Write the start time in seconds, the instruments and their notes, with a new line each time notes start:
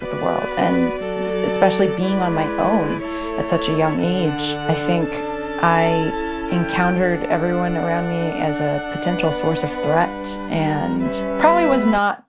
0.00 cello B3, viola F#4, violin B4 D5
0.99 cello F#3, violin A4
1.98 cello G#3, viola E4, violin B4
2.98 cello A3, violin A4 C#5
3.99 cello D3, viola D4, violin F#5
4.98 cello C#4, violin A5
6.00 viola E4
6.49 violin G5
6.99 viola D4, cello D4, violin F#5
9.02 cello B3, violin B4
10.01 cello G3
10.50 violin A#4
10.99 viola C#4, violin B4 E5
11.50 viola B3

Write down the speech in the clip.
with the world. And especially being on my own at such a young age, I think I encountered everyone around me as a potential source of threat and probably was not